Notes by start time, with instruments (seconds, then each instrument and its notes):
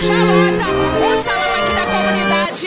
0.00 cello F3, viola F4, violin G#4 C5
0.60 cello C4, viola D#4, violin G4 D#5
0.93 violin A4
1.21 cello A#3, viola A#4, violin D5 F5
1.54 cello G#3
1.85 cello G3, violin D#5 G5
2.15 violin D5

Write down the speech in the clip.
já lota o salão aqui da comunidade